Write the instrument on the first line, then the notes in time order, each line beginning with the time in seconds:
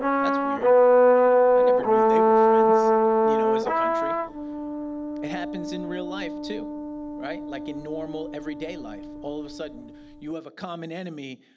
trombone
0.00 C#4
0.61 B3
1.84 A3
3.67 E4
4.27 D4